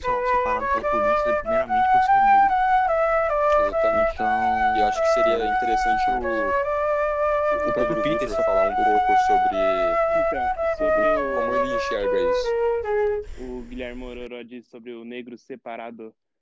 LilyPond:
\new Staff \with { instrumentName = "flute" } { \time 4/4 \tempo 4 = 145 b'4. cis''8 d''4. e''8 | fis''4 g''4 fis''4 e''4 | d''4 e''4 fis''2 | e''4 fis''2 cis''4 |
d''1 | e''4 fis''2 e''4~ | e''4 fis''8 e''8 dis''4 cis''4~ | cis''4 b'4 ais'4 gis'4 | }